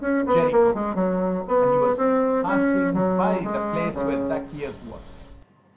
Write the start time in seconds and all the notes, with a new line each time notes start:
0.00 C#4
0.25 B3
0.51 A#3
0.74 G#3
0.95 F#3
1.47 B3
1.97 C4
2.46 C#4
2.93 F#3
3.43 G#3
3.94 C#3